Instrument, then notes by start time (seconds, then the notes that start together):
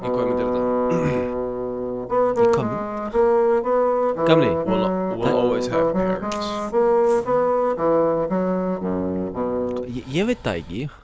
bassoon
0.00 B2
2.08 B3
2.35 A#3
2.59 G#3
3.12 A#3
3.62 B3
4.15 E3
4.65 F#3
5.19 B2
5.70 E3
5.92 F#3
6.21 G#3
6.71 A#3
7.24 B3
7.76 E3
8.29 F#3
8.80 F#2
9.32 B2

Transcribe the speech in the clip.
Í hvað myndir þetta? Í hvað mynd? Gamli, We'll, we'll always have Paris. Hva- ég, ég veit það ekki.